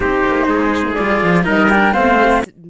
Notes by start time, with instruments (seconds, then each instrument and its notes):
0.00 cello C4 D#4, trumpet G4, flute C5
0.26 cello A#3
0.47 cello G#3, trumpet G#4
0.94 cello G3 F4, flute D5
1.22 cello F3
1.43 cello G3 D#4, trumpet A#4, flute D#5
1.70 cello D4, flute G5
1.93 cello A3 C4, trumpet C5, flute F5